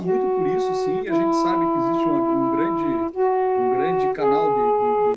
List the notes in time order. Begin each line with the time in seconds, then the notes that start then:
0.00 F#4
1.03 E4
3.11 F#4
4.16 G#4